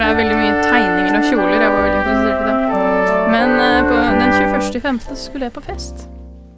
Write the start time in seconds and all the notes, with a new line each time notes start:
0.00 D4 A4 F#5
1.34 B3 G4 D5
2.03 C4 E5
2.67 F#3 A4 D5
3.04 A3
3.37 D3 D4 G4 C5
3.74 F#4
4.05 G3 G4 B4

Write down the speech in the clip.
det er veldig mye tegninger av kjoler. Jeg var veldig interessert i det. Men eh, på den 21.5. skulle jeg på fest.